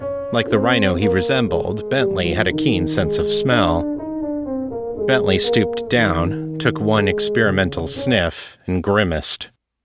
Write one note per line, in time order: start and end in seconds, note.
0.00 0.48 C#4
0.51 1.00 C4
1.01 1.48 A#3
1.48 1.97 G#3
1.97 2.22 G3
2.24 2.49 F3
2.50 2.99 D#3
3.00 3.48 G#3
3.48 3.97 D4
3.98 4.22 D#4
4.22 4.45 D4
4.45 4.70 C4
4.71 4.96 A#3
4.97 5.43 G#3
5.43 5.93 A#3
5.93 6.93 D#3
6.95 7.44 G#3
7.45 7.95 C#3
7.96 8.20 C#4